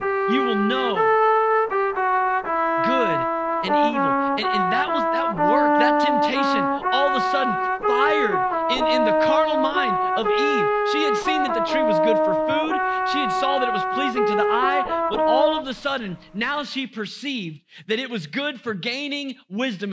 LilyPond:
\new Staff \with { instrumentName = "trombone" } { \time 4/4 \tempo 4 = 123 g'2 a'4. g'8 | fis'4 e'2~ e'8 d'8 | cis'4 fis'4 e'4 d'4~ | d'4 cis'4 fis'2 |
gis'4 fis'8 e'8 dis'2 | fis'4 gis'2 fis'8 e'8 | dis'2 fis'2~ | fis'4 gis'4 fis'8 e'8 dis'4 | }